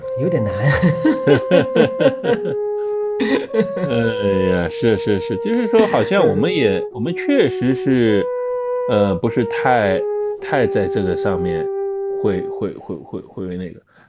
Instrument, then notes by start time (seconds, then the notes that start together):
horn
0.00 C5
2.29 G#4
3.47 C#5
4.02 B4
4.62 A#4
6.31 G#4
6.91 F#4
8.05 B4
9.25 A#4
9.80 G#4
10.38 G4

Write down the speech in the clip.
有点难。哎呀，是是是，就是说，好像我们也我们确实是，呃，不是太太在这个上面会会会会会那个